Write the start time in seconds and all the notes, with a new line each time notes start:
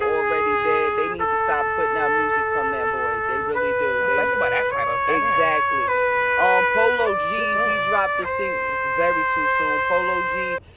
0.00 G#4
1.19 A4
3.54 B4
4.71 C#5
5.88 B4
7.05 D5
8.24 C5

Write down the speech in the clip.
Already Dead. They need to stop putting out music from that boy. They really do. Especially they, by that title. Goddamn. Exactly. Um, Polo G, he dropped the single very too soon. Polo G